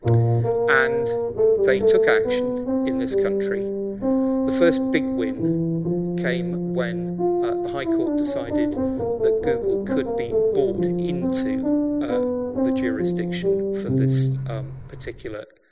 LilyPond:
\new Staff \with { instrumentName = "tuba" } { \time 4/4 \tempo 4 = 134 ais,4 ais2 a8 g8 | a4 b4 c'4 g4~ | g4 c'2. | e4 f2. |
f'4. e'8 d'8 cis'8 d'8 c'8 | ais8 a8 ais8 g8 c'8 ais8 a8 g8 | f4 c'4 d'4 b4 | c'4 f4 g4 c4 | }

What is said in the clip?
And they took action in this country. The first big win came when uh, the High Court decided that Google could be bought into uh, the jurisdiction for this um, particular